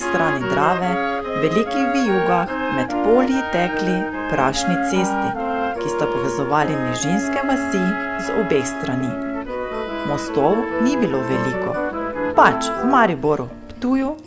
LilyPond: <<
  \new Staff \with { instrumentName = "flute" } { \time 4/4 \tempo 4 = 146 cis''4. dis''8 f''4 dis''4 | f''4 g''4 gis''4 f''4 | g''2 gis''4 f''4 | g''4 f''4 cis''2 |
dis''4 f''8 e''2~ e''8~ | e''2. dis''4 | e''8 dis''8 cis''4 b'4 c''4 | d''4 b'4 a'4 g'4 | }
  \new Staff \with { instrumentName = "oboe" } { \time 4/4 gis'4 ais'8 c''8 cis''4 dis''4 | cis''2 c''4 ais'4~ | ais'2 c''4 gis'4 | ais'4 c''4 ais'2 |
gis'1~ | gis'2~ gis'8. a'16 b'4~ | b'4. a'4 gis'8 a'4~ | a'8 fis'8 e'8 gis'8 e'2 | }
  \new Staff \with { instrumentName = "clarinet" } { \time 4/4 f'4 fis'4 gis'2~ | gis'4 ais'4 dis'4 f'4 | dis'2. cis'4~ | cis'4 c'4 f'2 |
dis'4 cis'2.~ | cis'2. fis'4 | e'1 | fis'8 d'8 e'8 d'8 c'4 b4 | }
  \new Staff \with { instrumentName = "bassoon" } { \time 4/4 cis'4 fis4 cis'4 c'4 | cis'4 ais4 c'4 d'4 | dis'4 dis4 gis4 cis'4 | g4 a4 ais2 |
c'4 cis'2. | cis2 cis'4 b8 a8 | gis4 a4 e4 a8 g8 | fis8 b8 gis8 e8 a4 e4 | }
>>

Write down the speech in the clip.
strani Drave, velikih vijugah med polji tekli prašni cesti, ki sta povezovali nižinske vasi z obeh strani. Mostov ni bilo veliko, pač v Mariboru, Ptuju